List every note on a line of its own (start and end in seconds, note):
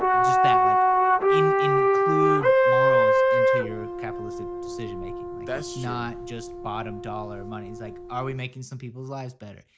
0.00 1.20 F#4
1.21 2.41 G4
2.42 3.62 C5
3.62 8.41 F4